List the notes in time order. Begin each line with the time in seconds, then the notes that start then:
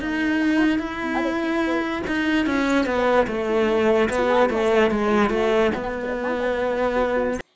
0.00 D#4
0.78 E4
2.07 D#4
2.45 C#4
2.85 B3
3.27 A3
4.09 B3
4.49 A3
4.91 G#3
5.30 A3
5.75 B3